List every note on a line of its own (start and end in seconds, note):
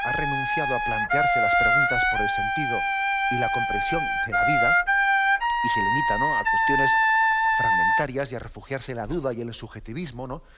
0.00 1.07 G#5
1.09 1.88 F5
1.88 2.15 F#5
2.15 4.29 G5
4.31 4.85 F5
4.86 5.39 G5
5.40 6.44 A#5
6.44 8.03 A5